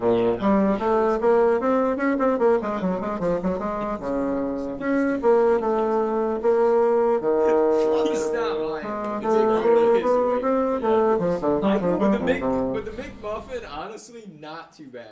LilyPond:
\new Staff \with { instrumentName = "bassoon" } { \time 4/4 \tempo 4 = 150 ais,4 g4 a4 ais4 | c'4 cis'8 c'8 ais8 gis8 fis8 gis8 | f8 fis8 gis4 cis2 | cis'4 ais4 a2 |
ais2 dis2~ | dis2 gis4 a4 | ais4 b4 c'4 a4 | f8 d8 g8 f8 g8 f,8 c4 | }